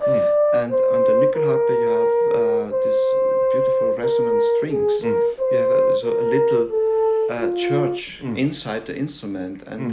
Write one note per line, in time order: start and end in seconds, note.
0.00 0.67 D5
0.69 1.34 C5
1.34 2.67 A#4
2.70 4.00 C5
4.00 4.67 A#4
4.69 5.02 G#4
5.02 5.35 A#4
5.38 6.02 C5
6.02 6.69 A#4
6.69 7.36 A4
7.37 8.03 F4